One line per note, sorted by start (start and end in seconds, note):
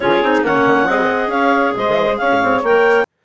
0.00 0.22 C#4
0.00 0.23 F4
0.00 0.45 G#4
0.00 0.43 C#5
0.23 0.42 C4
0.23 0.44 D#4
0.42 0.86 A#3
0.42 0.88 C#4
0.42 0.88 C#5
0.42 1.30 F#5
0.87 1.27 C4
0.87 2.64 G#4
0.87 1.31 D#5
1.27 1.71 C#4
1.27 1.75 C#5
1.27 1.73 F5
1.76 2.20 G#3
1.76 2.19 C5
1.76 2.17 D#5
2.17 2.42 C#4
2.17 3.04 C#5
2.17 2.61 F5
2.42 2.62 C4
2.62 3.04 A#3
2.62 3.04 A#4
2.62 3.04 G5